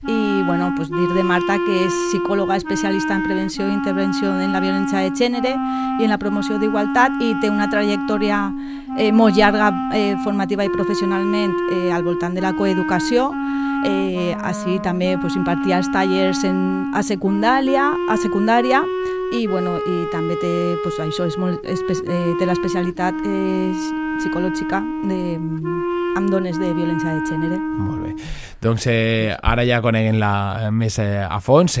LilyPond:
\new Staff \with { instrumentName = "clarinet" } { \time 4/4 \tempo 4 = 68 cis'4 f'2 dis'4 | cis'2 c'4 cis'4~ | cis'2 c'2 | f'2 dis'4 cis'4 |
gis4 cis'2~ cis'8 dis'8 | f'4 fis'4 gis'2~ | gis'8 fis'8 f'4 dis'2~ | dis'4 f'4 dis'2 | }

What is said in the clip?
i, bueno, pues dir de Marta que és psicòloga especialista en prevenció i intervenció en la violència de gènere i en la promoció d'igualtat i té una trajectòria eh, molt llarga eh, formativa i professionalment eh, al voltant de la coeducació. Eh, així també pues, impartia els tallers en, a secundària, a secundària i, bueno, i també té, pues, això és molt, eh, té l'especialitat eh, psicològica de, amb dones de violència de gènere. Molt bé. Doncs eh, ara ja coneguem-la més eh, a fons.